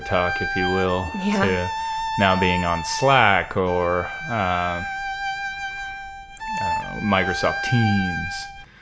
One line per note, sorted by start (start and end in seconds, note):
0.00 0.88 G5
0.88 3.60 A5
3.66 6.39 G5
6.39 6.82 A5
6.82 8.64 G5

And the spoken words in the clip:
talk, if you will, Yeah. to now being on Slack or um, I don't know Microsoft Teams,